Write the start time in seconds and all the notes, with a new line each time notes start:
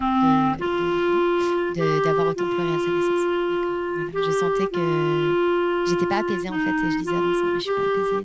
0.00 C4
0.58 F4
1.77 G4
2.35 F4
4.12 G4
4.71 F4
6.48 D#4
7.04 F4
7.65 G4